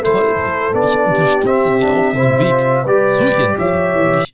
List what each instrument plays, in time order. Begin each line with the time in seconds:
0.00 tuba A3, trombone E4, horn A4, trumpet C5
0.73 tuba B3, trombone D4, trumpet D5
1.09 horn G4
1.45 trombone C4, tuba C4, trumpet E5
1.79 trombone D4
2.14 tuba C3, trombone E4, horn C5
2.49 trombone F4
2.82 tuba G3, trombone G4, horn B4, trumpet D5
3.57 tuba F3, horn C#5, trumpet E5
3.94 tuba E3